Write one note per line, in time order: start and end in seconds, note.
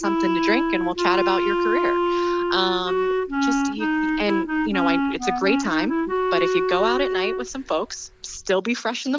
0.00 0.94 E4
0.95 2.82 F4
2.83 3.27 F#4
3.27 3.74 C#4
3.76 4.23 D#4
4.24 4.45 E4
4.45 4.68 D#4
4.68 5.15 C#4
5.17 5.40 B3
5.40 5.64 C#4
5.65 5.86 D#4
5.86 6.07 E4
6.07 7.47 F#4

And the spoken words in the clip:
something to drink and we'll chat about your career. Um, just you, and you know I, it's a great time but if you go out at night with some folks still be fresh in the